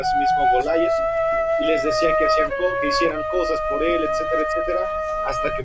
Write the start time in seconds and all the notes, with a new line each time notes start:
0.00 F#5
0.64 E5
1.84 D#5
2.49 C#5
3.12 D#5